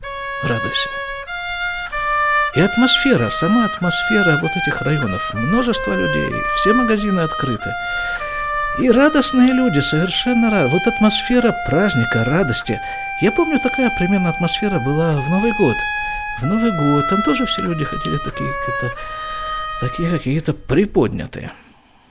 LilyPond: \new Staff \with { instrumentName = "oboe" } { \time 4/4 \tempo 4 = 95 cis''2 f''4 d''4 | f''4 dis''4 f''4 g''8 f''8 | dis''8 d''8 c''4 d''4 dis''4 | f''4 d''4 dis''4 f''4 |
g''2 f''2 | g''1 | gis''2 e''2 | dis''4 cis''4 dis''2 | }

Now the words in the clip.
радуйся. И атмосфера, сама атмосфера вот этих районов, множество людей, все магазины открыты. И радостные люди, совершенно рады. Вот атмосфера праздника, радости. Я помню, такая примерно атмосфера была в Новый год. В Новый год там тоже все люди ходили такие, какие-то, такие какие-то приподнятые.